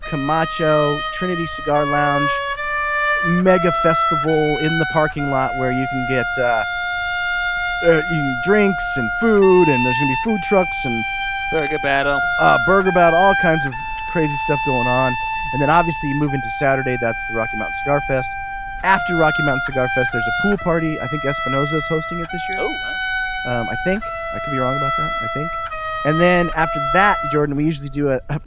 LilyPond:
\new Staff \with { instrumentName = "oboe" } { \time 4/4 \tempo 4 = 70 dis''2 cis''4 d''4 | e''4 fis''4 f''2~ | f''2. a''4 | g''2 f''4 g''4 |
a''2. g''4~ | g''2 f''4 g''8 f''8 | e''2 fis''2 | e''2 dis''4 e''4 | }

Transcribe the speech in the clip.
Camacho, Trinity Cigar Lounge. mega festival in the parking lot where you can get uh, uh, you can drinks and food, and there's gonna be food trucks and Burger battle. uh, burger bout, all kinds of crazy stuff going on. And then obviously you move into Saturday. That's the Rocky Mountain Cigar Fest. After Rocky Mountain Cigar Fest, there's a pool party. I think Espinosa is hosting it this year. Oh, wow. Um, I think I could be wrong about that. I think. And then after that, Jordan, we usually do a, a,